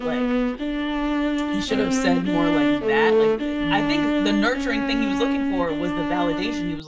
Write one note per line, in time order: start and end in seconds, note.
0.00 0.56 B3
0.59 1.67 D4
1.67 2.24 C4
2.25 2.81 D4
2.81 3.38 A3
3.39 4.52 D4
4.53 5.66 C#4
5.68 6.80 D4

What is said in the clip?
Like he should have said more like that. Like I think the nurturing thing he was looking for was the validation he was